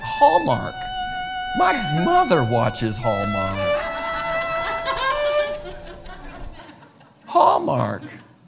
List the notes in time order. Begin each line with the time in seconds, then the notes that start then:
0.00 A5
0.49 F#5
3.02 E5
3.54 D5
3.79 E5
5.09 D5